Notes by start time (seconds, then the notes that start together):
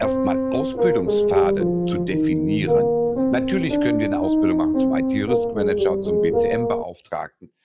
0.00 C4
0.77 A#3
1.06 G#3
1.32 G3
1.59 F3
2.09 D#3
2.67 A#3
3.15 C4
3.69 D4
4.21 D#4
4.74 C4
5.28 A#3
5.54 G#3
5.78 G3
6.04 G#3
6.32 A#3